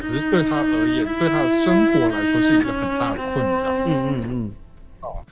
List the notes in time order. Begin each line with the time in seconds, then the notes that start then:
0.00 D#4
1.05 E4
2.10 D#4
2.63 C#4
3.17 C4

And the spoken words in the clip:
可是对他而言，对他的生活来说是一个很大的困扰。嗯嗯嗯。哦，